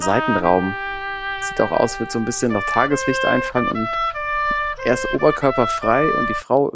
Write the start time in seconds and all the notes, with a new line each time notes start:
0.00 D#4
0.41 G4
2.49 D5
2.90 C5
3.54 D5
3.74 E5
4.14 D5
4.77 C5
5.18 D5
5.40 E5
5.81 D5